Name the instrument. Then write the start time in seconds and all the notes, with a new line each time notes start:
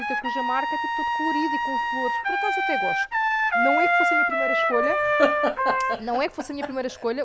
trumpet
0.00 G#5
0.23 A#5
2.24 G5
3.10 A5
3.51 F5
4.30 E5
4.71 D5
5.57 C5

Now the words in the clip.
dita cuja marca, tipo todo colorido e com flores. Por acaso eu até gosto. Não é que fosse a minha primeira escolha. não é que fosse a minha primeira escolha.